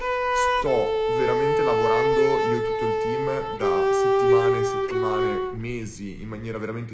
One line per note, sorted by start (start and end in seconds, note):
0.00 0.65 B4
0.65 3.59 A4
3.59 4.89 G4
4.90 5.55 F#4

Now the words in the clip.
sto veramente lavorando io e tutto il team da settimane settimane, mesi in maniera veramente